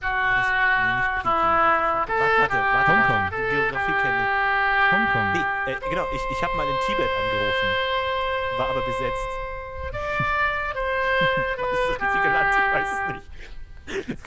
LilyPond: \new Staff \with { instrumentName = "oboe" } { \time 4/4 \tempo 4 = 145 fis'2. e'4~ | e'4 a'4 g'2 | a'4 g'2.~ | g'2 c''2~ |
c''1~ | c''1 | d''2 c''2 | b'4 g'2. | }